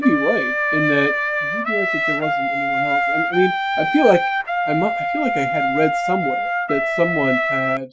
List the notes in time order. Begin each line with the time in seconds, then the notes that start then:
0.02 D5
1.65 E5
2.21 F5
3.32 G5
4.46 F5
6.68 E5